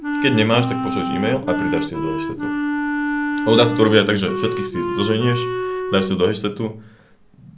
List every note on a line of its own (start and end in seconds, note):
0.00 0.47 D4
0.51 1.42 C4
1.42 1.89 D4
1.90 2.35 E4
2.35 4.23 D4
4.24 4.70 F#4
4.70 5.16 F4
5.16 6.10 F#4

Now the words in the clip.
keď nemáš, tak pošleš e-mail a pridáš si ho do hashsetu. Ale dá sa to robiť aj tak, že všetkých si zoženieš, dáš si ho do hashsetu